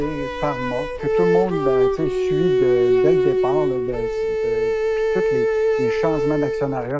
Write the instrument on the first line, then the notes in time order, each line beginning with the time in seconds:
viola
0.00 B4
0.99 A4
1.49 G4
1.97 F#4
3.93 A4